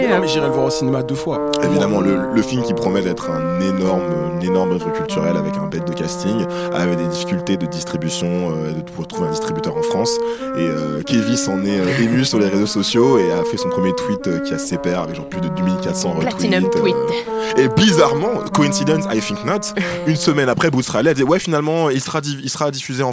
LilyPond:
\new Staff \with { instrumentName = "bassoon" } { \time 4/4 \tempo 4 = 94 dis2 d4 c4 | ais,4 c'4 f4 ais8 a8 | g4 f2.~ | f2~ f16 a4 ais8.~ |
ais16 c'4 cis'4 cis4 fis8 gis16~ | gis16 ais4 b4 cis'8. cis4 | fis2 ais4 a4 | ais8 gis8 g4 gis4 f4 | }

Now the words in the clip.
Mais non, mais j'irai le voir au cinéma deux fois. Évidemment, le, le film qui promet d'être un énorme, une énorme œuvre culturelle avec un bête de casting, avait des difficultés de distribution, euh, de pouvoir trouver un distributeur en France. Et euh, Kevin s'en est euh, ému sur les réseaux sociaux et a fait son premier premier tweet euh, qui a ses pairs avec genre plus de 2400 Platinum retweets. euh. tweet. Et bizarrement, coincidence, I think not, une semaine après, Bruce Riley a dit ouais finalement il sera il sera diffusé en